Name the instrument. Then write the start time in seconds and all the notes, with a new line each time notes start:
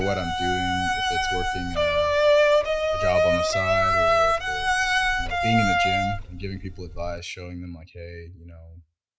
violin
0.00 F#5
1.75 D5
2.64 D#5
3.52 E5
4.40 F#5
5.30 F5